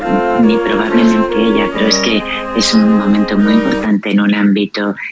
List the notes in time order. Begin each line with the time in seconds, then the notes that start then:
0.00 A3 C4 F4 F5
0.42 A#3 C#5
0.86 A3 C#4 C5
1.09 C4
1.27 A#3 C#4 C#5
1.70 G3 A#4 D#5
2.12 G#3 C4 G#4
3.40 G3 D#4 A#4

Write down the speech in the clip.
ni probablemente ella, pero es que es un momento muy importante en un ámbito